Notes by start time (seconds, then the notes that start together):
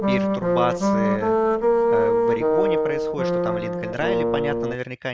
0.00 G3
0.40 F3
0.79 G3
1.19 A3
1.60 A#3
2.38 D#3
3.16 F3
3.99 A#2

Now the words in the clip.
пертурбации э, в Орегоне происходят, что там Линкольн Райли, понятно, наверняка